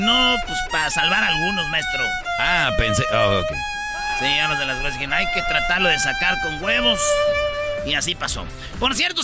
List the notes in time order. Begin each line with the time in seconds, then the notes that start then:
0.00 F5
0.46 F#5
0.69 A#5
0.90 G#5
1.78 F#5
2.24 F5
2.65 D#5
3.52 G#5
5.10 F5
5.77 G5
6.62 D5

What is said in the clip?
no, pues para salvar a algunos, maestro. Ah, pensé. Oh, ok. Sí, ya los de las grúas dijeron, hay que tratarlo de sacar con huevos. Y así pasó. Por cierto,